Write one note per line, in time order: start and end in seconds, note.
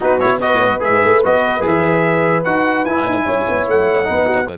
0.00 0.80 B3
0.00 0.20 D#4
0.00 0.41 F#4
0.00 0.19 B4
0.19 0.40 E4
0.19 0.40 C#5
0.40 0.80 F#4
0.40 3.25 B4
0.40 0.81 D#5
0.80 1.01 G#3
0.80 1.20 G#4
0.80 1.24 E5
1.04 1.25 A3
1.23 1.63 B3
1.23 1.60 F#4
1.23 1.65 D#5
1.60 2.44 E3
1.60 2.41 G#4
1.66 2.44 E5
2.44 2.84 D#4
2.44 2.85 F#4
2.44 2.85 F#5
2.84 3.05 E4
2.84 4.03 E4
2.84 3.66 G#5
3.06 3.25 D#4
3.25 3.45 C#4
3.25 4.06 C#5
3.48 3.67 B3
3.67 4.08 A3
3.67 4.48 F#5
4.03 4.48 B3
4.03 4.44 D#4
4.03 4.26 B4
4.26 4.46 F#4